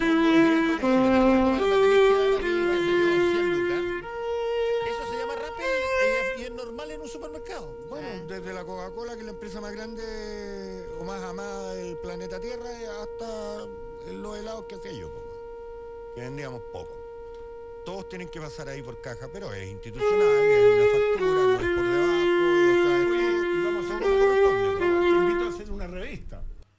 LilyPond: \new Staff \with { instrumentName = "violin" } { \time 4/4 \tempo 4 = 75 e'4 c'4 g'4 f'4~ | f'4 ais'2 c''4 | ais'1~ | ais'1~ |
ais'1~ | ais'1~ | ais'4 gis'4. fis'8 f'4~ | f'2 g'4 f'4 | }